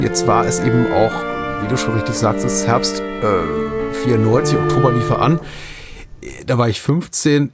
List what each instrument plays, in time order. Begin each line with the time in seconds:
0.00 double bass F3, viola F4 A4, oboe F5
0.59 viola E4
1.08 double bass A#3, viola D4 D5
1.62 double bass A3, viola C5
2.18 double bass G3, viola A#4, oboe E5
3.25 double bass A3, viola A4
3.77 viola C#4
4.31 double bass D3, viola F4, oboe D5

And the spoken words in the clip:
Jetzt war es eben auch, wie du schon richtig sagst, es ist Herbst äh, 94, Oktober lief er an. Äh, Da war ich 15.